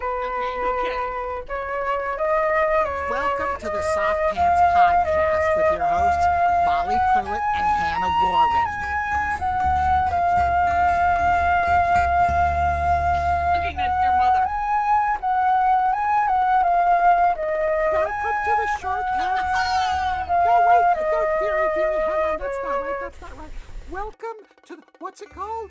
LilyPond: \new Staff \with { instrumentName = "flute" } { \time 4/4 \tempo 4 = 83 b'2 cis''4 dis''4 | cis''4 dis''4 f''4 dis''4 | f''4. fis''8 gis''4 ais''4 | gis''4 fis''4 f''2~ |
f''2. fis''4 | gis''4 fis''4 gis''8 fis''8 f''4 | dis''4 gis''4 fis''2 | f''4 dis''2 cis''4 | }